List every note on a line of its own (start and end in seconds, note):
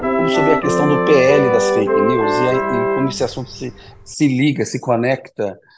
0.00 0.62 C4
0.00 0.32 E4
0.00 0.62 G4
0.00 0.61 E5
0.32 0.61 D4
0.61 1.24 F3
0.61 1.23 C4
0.61 1.24 A4
0.61 1.85 D5
1.24 1.86 G3
1.24 1.85 B3
1.24 2.17 G4
1.85 2.48 A3
1.85 2.16 C4
1.85 3.10 C5
2.17 2.52 D4
2.17 2.47 F#4
2.47 3.12 G3
2.47 3.14 E4
2.47 3.09 G4